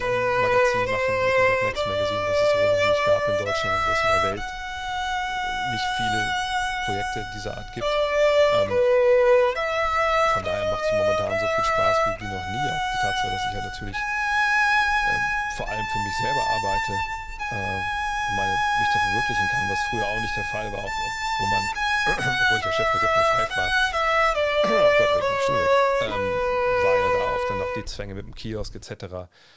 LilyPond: \new Staff \with { instrumentName = "violin" } { \time 4/4 \tempo 4 = 69 b'4 c''4 d''2 | e''4 fis''2.~ | fis''4 d''4 b'4 e''4 | dis''4 e''4 fis''2 |
gis''2 a''2 | gis''1 | a''4 gis''8 fis''8 e''4 fis''8 e''8 | d''4 cis''4 b'2 | }